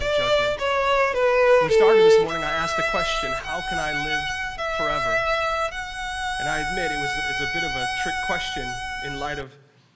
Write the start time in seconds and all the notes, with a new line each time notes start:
0.00 D5
0.58 C#5
1.14 B4
1.68 A4
2.28 E5
3.43 F#5
4.57 E5
5.71 F#5